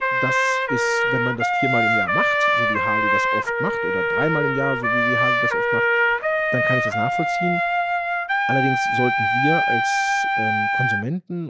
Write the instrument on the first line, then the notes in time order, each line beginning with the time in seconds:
trumpet
0.01 C5
0.67 A#4
1.39 F5
2.07 D5
2.74 C5
3.45 A#4
4.82 D5
5.50 A#4
6.22 D#5
6.91 F5
8.28 G5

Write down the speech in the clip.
das ist, wenn man das viermal im Jahr macht, so wie Harley das oft macht, oder dreimal im Jahr, so wie, wie Harley das oft macht, dann kann ich das nachvollziehen. Allerdings sollten wir als ähm, Konsumenten